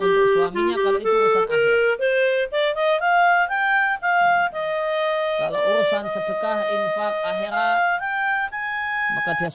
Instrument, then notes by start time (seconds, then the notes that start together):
clarinet
0.00 G4
0.53 F4
0.74 G4
1.02 A4
1.48 A#4
1.98 C5
2.51 D5
2.75 D#5
3.00 F5
3.48 G5
4.01 F5
4.52 D#5
5.51 D5
6.01 D#5
7.50 F5
7.99 G5
8.50 G#5